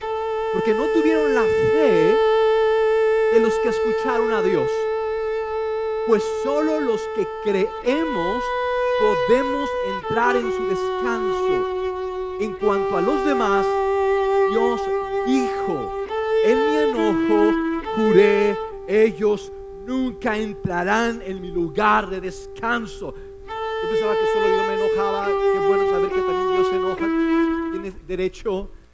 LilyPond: \new Staff \with { instrumentName = "violin" } { \time 4/4 \tempo 4 = 69 a'1~ | a'1~ | a'4 b'2~ b'8 a'16 g'16 | fis'2~ fis'8 g'4.~ |
g'2~ g'8 a'4 e'8~ | e'8 a'4 g'2~ g'8~ | g'2. a'4~ | a'4 g'4 fis'4 e'4 | }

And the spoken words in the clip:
porque no tuvieron la fe de los que escucharon a Dios pues solo los que creemos podemos entrar en su descanso. En cuanto a los demás, Dios dijo, en mi enojo juré, ellos nunca entrarán en mi lugar de descanso. Yo pensaba que solo yo me enojaba, qué bueno saber que también Dios se enoja, tiene derecho.